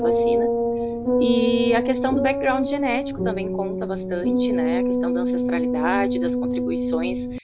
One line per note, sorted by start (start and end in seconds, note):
0.00 1.04 A#3
1.04 2.10 B3
2.11 3.17 C#4
3.18 4.22 F#3
4.22 7.38 B3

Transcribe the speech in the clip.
vacina, e a questão do background genético também conta bastante, né, a questão da ancestralidade, das contribuições